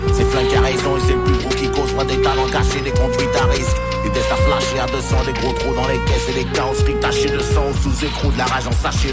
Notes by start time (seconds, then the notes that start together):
0.00 G4
0.70 F#4
1.43 G4
2.87 B4
3.58 C5
5.01 A#4
6.49 G#4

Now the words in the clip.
C'est Flink qui a raison et c'est le plus gros qui cause. Vois des talents cachés, des conduites à risque. Des tests à flasher à 200, des gros trous dans les caisses et des carrosseries tachées de sang ou sous écrou de la rage en sachet.